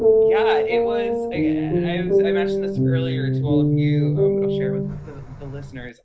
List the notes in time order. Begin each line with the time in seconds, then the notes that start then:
0.00 A3
0.69 A#3
1.34 D#3
1.71 F3
2.08 G3
2.76 C3
3.46 D3
4.15 G3